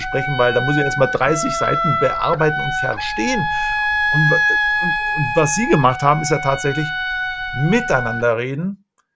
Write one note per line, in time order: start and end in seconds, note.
0.00 1.18 F#5
1.19 2.37 E5
2.37 2.96 F#5
2.96 5.88 G#5
5.88 8.23 F#5